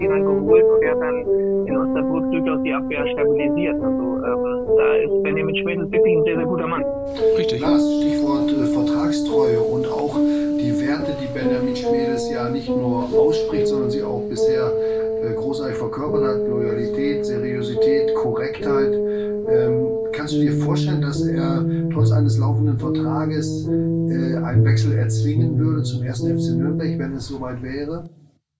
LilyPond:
\new Staff \with { instrumentName = "tuba" } { \time 4/4 \tempo 4 = 71 g8 a8 b8 g8 c'4. b16 a16 | d'8 c'8 b8 a8 g4 a8 b8 | cis'8 a8 d'2 a4 | d'4 cis'8 b8 ais4 b8 a8 |
gis4 a2 gis4~ | gis4 a4 gis4 a4 | d4 e4 a,4 dis4 | e4 a,4 b,4 e4 | }